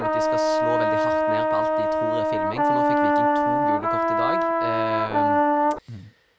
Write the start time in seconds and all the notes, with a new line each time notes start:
0.00 D#4
2.57 D4
3.82 E4
5.12 D4